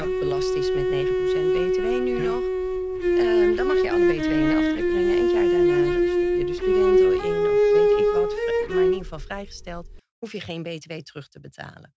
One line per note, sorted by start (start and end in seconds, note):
0.00 3.00 F#4
3.00 3.56 F4
3.56 3.86 F#4
3.89 4.17 F4
4.17 4.77 D#4
4.78 6.58 F4
6.59 7.18 F#4
7.18 8.37 G#4
8.37 8.67 A#4
8.69 8.99 F#4